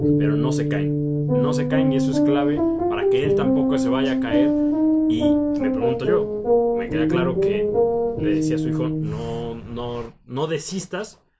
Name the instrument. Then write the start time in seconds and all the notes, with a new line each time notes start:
tuba
0.00 D3
1.28 B3
1.70 C4
2.13 D4
2.56 E4
2.79 F4
3.00 G4
3.23 G3
3.42 C4
4.30 D4
4.71 D#4
5.20 D4
5.59 C4
5.80 A#3
6.04 G#3
6.44 A#3
6.90 D#3
7.09 F3
7.34 G3
7.51 G#3
7.73 A#3
8.17 D#3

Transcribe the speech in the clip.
pero no se caen. No se caen y eso es clave para que él tampoco se vaya a caer. Y me pregunto yo, me queda claro que le decía a su hijo, no, no, no desistas,